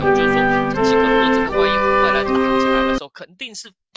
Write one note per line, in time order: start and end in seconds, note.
0.00 0.76 G3
0.00 0.75 B3
0.00 0.73 G4
0.00 0.75 G4
0.73 1.51 A3
0.73 1.47 C4
0.73 1.50 A4
0.73 1.48 C5
1.47 2.26 G3
1.47 2.97 G4
1.47 2.24 B4
1.47 2.26 D5
2.24 2.98 C4
2.24 2.98 C5
2.24 2.98 D#5